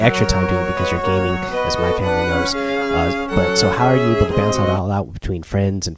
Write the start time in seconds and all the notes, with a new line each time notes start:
0.00 F#3 F#4 A#4 C#5
0.74 G#3 B4
1.01 A#3 C#5
1.26 F#3
1.49 B3 B4 D#5
1.76 A4
2.00 D4 B4 F#5
2.27 C#4
2.52 G#4 F5
2.77 C#3
3.28 F#3 A4 F#5
3.78 C#3 G#4 E5
4.29 G#3 C4 D#5
4.54 F#4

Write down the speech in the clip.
extra time doing it because you're gaming, as my family knows. Uh, but so how are you able to balance that all out between friends and